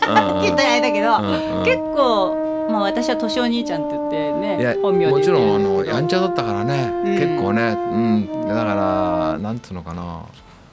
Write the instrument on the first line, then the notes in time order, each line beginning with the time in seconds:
horn
0.00 D4
1.16 D#4
3.55 D4
4.70 G4
5.86 F4
8.20 D#4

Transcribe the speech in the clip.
言ったらあれだけど、うんうん、結構まあ私は年お兄ちゃんって言ってね本名もちろんあのやんちゃだったからね、うん、結構ね、うん、だからなんつうのかな。